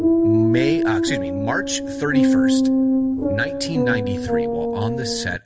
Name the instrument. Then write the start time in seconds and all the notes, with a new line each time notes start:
tuba
0.00 E4
1.06 C#4
2.11 C4
3.21 C#4
3.74 B3
4.27 A#3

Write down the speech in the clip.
May, uh, excuse me, March 31st, 1993, while on the set